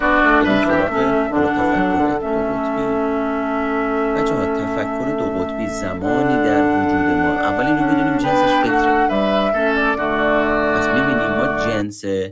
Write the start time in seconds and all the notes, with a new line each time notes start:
0.00 B3 D4 F#4 D5
0.23 A3
0.44 G3 B4 E5
0.63 E3 G4
0.87 A3 C#4 A4
1.29 D3 D4 F#5
1.56 E3
1.75 F#3
1.97 D3
2.21 A3 C#4 E5
6.00 D3 D4 F#5
7.34 D4
7.78 C#4
8.22 B3 B4 G5
8.64 A3 F#4 F#5
9.08 G3 B4 E5
9.53 A3 C#4 A4
9.75 D5
9.95 D3 A3 F#4